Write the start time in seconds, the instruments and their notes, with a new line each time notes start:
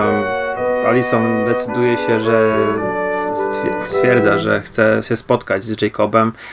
0.00 tuba A#3, trombone F#4, horn C#5, trumpet F#5
0.55 tuba B3, horn B4, trumpet D#5
1.65 trombone D4, horn F#4, trumpet B4
1.94 horn G#4
2.22 tuba A3, trombone E4, horn A4, trumpet C#5
2.52 tuba G3
2.77 tuba F#3, trombone D4, trumpet D5
3.35 tuba G3, trumpet B4
3.62 tuba F#3
3.89 tuba G3, trombone B3, horn G4, trumpet E5
4.19 tuba E3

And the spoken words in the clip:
Alison decyduje się, że stwierdza, że chce się spotkać z Jacobem